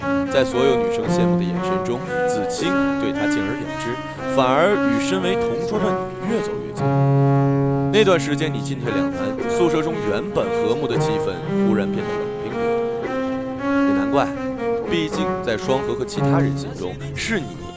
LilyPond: \new Staff \with { instrumentName = "double bass" } { \time 4/4 \tempo 4 = 115 cis'8 c'8 ais4 f4 fis4 | b4 cis'4 d'4 dis'4 | c'4 cis'4 ais4 fis4 | gis4 cis2.~ |
cis4 cis'8 c'8 ais4 gis4 | ais4 dis4 g4 gis4 | ais4 c'4 cis'4. c'8 | ais8 gis8 fis4 gis4 cis4 | }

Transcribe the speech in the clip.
在所有女生羡慕的眼神中，子清对他敬而远之，反而与身为同桌的你越走越近。那段时间，你进退两难，宿舍中原本和睦的气氛忽然变得冷冰冰的。也难怪，毕竟在双河和其他人心中，是你